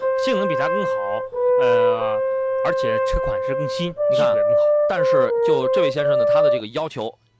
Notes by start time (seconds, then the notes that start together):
0.00 C5
1.32 B4
1.98 C5
3.97 D5
4.95 C5
5.27 A#4
5.60 C5
5.96 D5